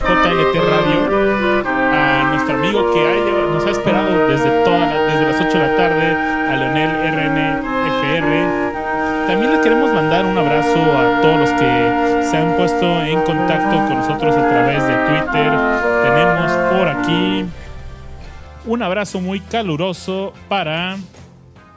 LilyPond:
<<
  \new Staff \with { instrumentName = "flute" } { \time 4/4 \tempo 4 = 110 dis''4 d''2 c''4~ | c''4 d''2 dis''4 | f''4 g''2.~ | g''2 gis''2 |
g''2. f''4~ | f''1 | g''2 f''4 dis''4 | f''8 dis''8 d''4 c''4 ais'4 | }
  \new Staff \with { instrumentName = "oboe" } { \time 4/4 d''8 c''4. b'4 g'4~ | g'8 a'8 ais'2.~ | ais'1~ | ais'2 c''4 ais'4~ |
ais'1~ | ais'1~ | ais'2~ ais'8 gis'8 g'4 | f'1 | }
  \new Staff \with { instrumentName = "clarinet" } { \time 4/4 dis'8 g'8 gis'8 d'8 g'8 f'8 dis'4~ | dis'4 f'2 dis'4~ | dis'8 d'8 dis'2.~ | dis'2. f'4 |
dis'2. d'4~ | d'1 | dis'2 d'4 dis'4 | c'4 ais4 a4 d'4 | }
  \new Staff \with { instrumentName = "bassoon" } { \time 4/4 c'4 f4 g4 c4 | c'4 ais4 gis4 g8 dis8 | ais4 dis2. | dis'4 cis'4 c'4 d'4 |
dis'4 dis2 ais4~ | ais1 | dis8 f8 g8 gis8 ais4 c'4 | a4 ais4 f4 ais,4 | }
>>